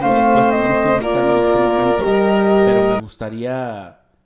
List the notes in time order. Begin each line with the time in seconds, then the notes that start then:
0.00 A3 C4 C5 F5
0.51 D#5
1.01 A#3 F4 A#4 D5
1.99 G3 G4 D#5